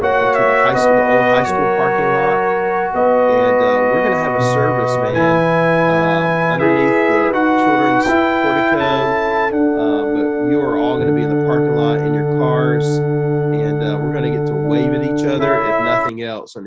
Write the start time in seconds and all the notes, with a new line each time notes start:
0.00 A#3 F#4 C#5 F#5
0.34 E5
0.72 B3 B4 D#5
1.44 F#3 A#4 C#5
2.93 B3 B4 D#5
4.38 B2
5.12 E3 E4 G#5
6.59 E4 G#4 E5
7.31 D#4 F#4 F#5
8.03 E4 G5
8.79 C#4 A4 A5
9.51 D4 F#5
10.98 D3
14.63 D4
15.37 C#4 E4 E5